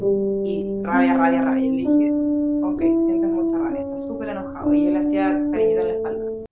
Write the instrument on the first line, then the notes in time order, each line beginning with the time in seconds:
tuba
0.00 G3
0.91 C4
1.84 D4
2.79 E4
3.68 C#4
4.62 D4
5.53 A3